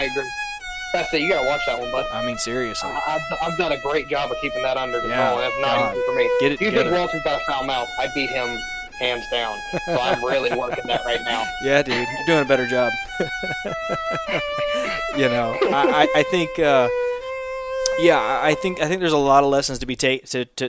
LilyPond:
\new Staff \with { instrumentName = "violin" } { \time 4/4 \tempo 4 = 101 gis''4 fis''4 f''4 dis''4 | e''2. dis''4 | e''4 cis''4 b'4 e''4~ | e''4 fis''2 gis''4~ |
gis''2 fis''2 | a''4 g''4 fis''4 e''4 | d''4 e''8 d''8 c''2 | b'4 c''2. | }